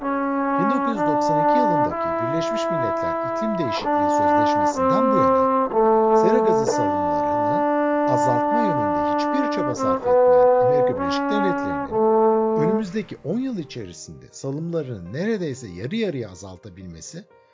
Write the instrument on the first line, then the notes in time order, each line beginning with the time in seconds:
trombone
0.00 C#4
0.95 D4
1.90 E4
3.83 D4
4.74 C4
5.72 A3
6.68 D4
9.76 C4
10.03 B3
10.95 C#4
11.89 A3